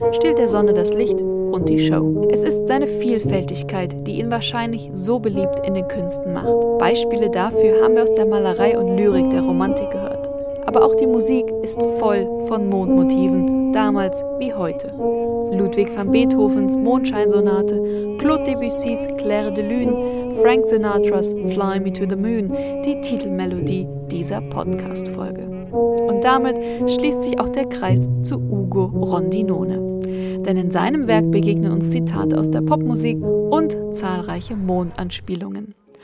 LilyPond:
\new Staff \with { instrumentName = "tuba" } { \time 4/4 \tempo 4 = 56 ais8 gis8 fis8 dis8 gis4 cis4~ | cis4 cis'4 ais4 a4 | ais8 c'8 cis'4 a4 ais4 | c'4 cis'4 ais4 c'4 |
gis4 cis'4. b8 a8 gis8 | fis4 cis'4 cis4 fis4 | ais4 b4 b,4 fis4~ | fis4 e4 dis4 gis4 | }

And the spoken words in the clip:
stiehlt der Sonne das Licht und die Show. Es ist seine Vielfältigkeit, die ihn wahrscheinlich so beliebt in den Künsten macht. Beispiele dafür haben wir aus der Malerei und Lyrik der Romantik gehört. Aber auch die Musik ist voll von Mondmotiven, damals wie heute. Ludwig van Beethovens Mondscheinsonate, Claude Debussys Claire de Lune, Frank Sinatras Fly Me to the Moon, die Titelmelodie dieser Podcast-Folge. Und damit schließt sich auch der Kreis zu Ugo Rondinone. Denn in seinem Werk begegnen uns Zitate aus der Popmusik und zahlreiche Mondanspielungen.